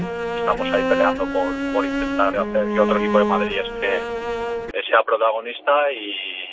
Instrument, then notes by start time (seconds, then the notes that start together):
cello
0.00 A#3
0.58 C4
1.16 C#4
2.36 G#3
3.50 A#3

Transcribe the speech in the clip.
estamos ahí peleando por, por intentar hacer que otro equipo de Madrid esté, sea protagonista y,